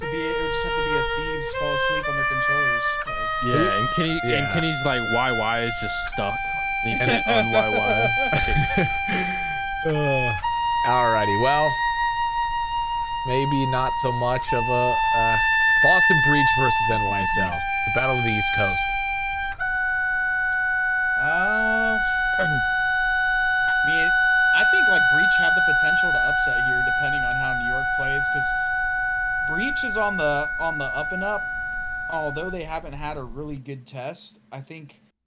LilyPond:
\new Staff \with { instrumentName = "oboe" } { \time 4/4 \tempo 4 = 59 ais'4. c''8 d''4 dis''4 | f''2 g''2~ | g''4.~ g''16 gis''8 ais''4.~ ais''16~ | ais''2~ ais''16 a''4.~ a''16~ |
a''4~ a''16 g''2 fis''8.~ | fis''1~ | fis''1~ | fis''1 | }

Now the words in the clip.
to be. It would just have to be a thieves fall asleep on their controllers. Like. Yeah, and Kenny and Yeah. Kenny's like YY is just stuck. And he And- can't un YY. uh, alrighty. Well, maybe not so much of a uh, Boston Breach versus NYSL, the Battle of the East Coast. Uh, I mean, I think like Breach have the potential to upset here, depending on how New York plays, because Breach is on the on the up and up. Although they haven't had a really good test, I think